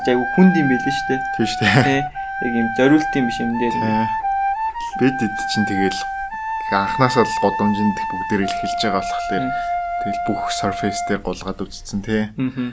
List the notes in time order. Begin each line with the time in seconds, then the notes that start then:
0.00 G5
1.39 F#5
2.13 G5
3.51 A5
4.21 G5
4.54 A5
4.73 A#5
4.91 G5
6.29 A5
8.41 F5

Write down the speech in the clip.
гэж айгүй хүнд юм байлээ шүү дээ. Тийм шүү дээ. Яг юм зориулт юм биш юм дээр. Бид эд чинь тэгэл анханасаа л годомжинд бүгдээр л эхэлж байгаа болохоор тэгэл бүх surface дээр гулгаад үзсэн тий.